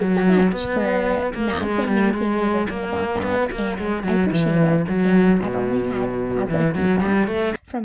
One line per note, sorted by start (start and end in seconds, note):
0.00 0.52 F#3
0.52 1.33 B3
1.34 1.60 A#3
1.60 1.87 G#3
1.87 2.13 G3
2.13 2.67 G#3
2.69 3.22 A#3
3.22 3.49 B3
3.51 3.78 A#3
3.78 4.02 G#3
4.02 4.29 F#3
4.31 4.85 E3
4.88 5.40 F#3
5.40 6.48 B2
6.48 6.74 E3
6.74 7.00 F#3
7.00 7.27 G3
7.27 7.54 A3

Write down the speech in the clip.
you so much for not saying anything rude or mean about that. And I appreciate it. And I've only had positive feedback from